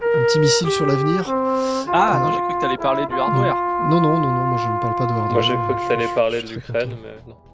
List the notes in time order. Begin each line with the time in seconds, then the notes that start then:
0.00 A#4
0.63 G4
1.25 C4
1.86 F4
2.79 E4
3.10 F4